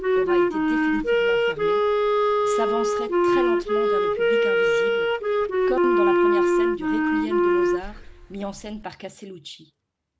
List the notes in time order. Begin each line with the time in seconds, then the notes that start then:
0.00 F#4
0.25 F4
0.50 D#4
1.03 A#4
1.56 G#4
3.09 F4
3.65 G#4
4.16 A#4
5.20 G#4
5.49 F#4
5.73 F4
6.77 D#4
7.27 F4